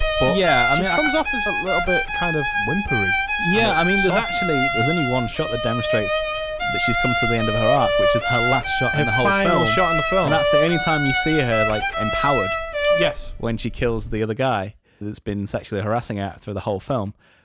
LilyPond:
\new Staff \with { instrumentName = "violin" } { \time 4/4 \tempo 4 = 146 dis''4 f''4 fis''4 gis''4 | f''8 g''8 gis''2 g''4 | gis''4 g''4 f''2~ | f''4 dis''2. |
f''2 dis''4 d''4 | f''4 g''2 e''4~ | e''4 d''4 fis''2 | e''8 fis''16 g''16 e''2 d''4 | }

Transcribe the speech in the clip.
But Yeah, I she mean, I- comes off as a little bit kind of whimpery. Yeah, I mean, there's soft. actually there's only one shot that demonstrates that she's come to the end of her arc, which is her last shot Her in the whole final film. shot in the film. and that's the only time you see her like empowered yes. when she kills the other guy that's been sexually harassing her through the whole film.